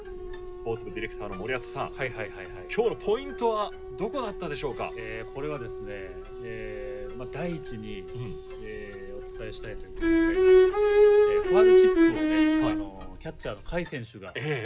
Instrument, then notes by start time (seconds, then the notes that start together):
viola
0.00 F#4
10.01 E4
10.34 F#4
10.71 G#4
11.44 F#4
11.95 E4
12.15 D#4